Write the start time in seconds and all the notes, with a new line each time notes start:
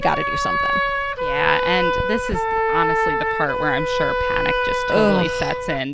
0.00 C#5
1.16 B4
2.33 A4
3.48 B4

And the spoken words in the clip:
got to do something. Yeah, and this is honestly the part where I'm sure panic just totally Ugh. sets in